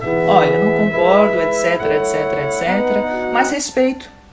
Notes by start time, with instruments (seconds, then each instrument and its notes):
0.00 tuba E3, trombone B3, horn G#4, trumpet E5
0.90 tuba G#3, trombone E4, horn B4
1.78 tuba A3, horn C#5, trumpet F#5
2.65 tuba B3, trombone D#4, horn B4
3.10 horn F#4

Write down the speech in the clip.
Olha, não concordo, etc, etc, etc, mas respeito.